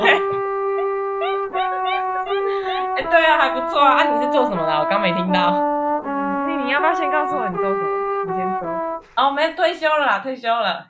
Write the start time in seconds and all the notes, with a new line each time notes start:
0.00 G4
1.52 F#4
2.27 G4
2.64 F#4
3.03 E4
3.77 D4
4.54 E4
5.27 D4
6.04 C#4
6.77 F#4
7.54 G4
8.27 F#4
8.63 E4